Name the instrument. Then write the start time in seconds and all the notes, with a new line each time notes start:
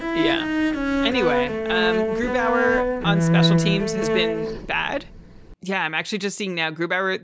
cello
0.00 E4
0.37 D#4
0.74 C#4
1.12 B3
1.47 A3
2.26 B3
3.04 E3
3.79 A3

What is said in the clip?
Yeah. Anyway, um, Grubauer on special teams has been bad. Yeah, I'm actually just seeing now Grubauer.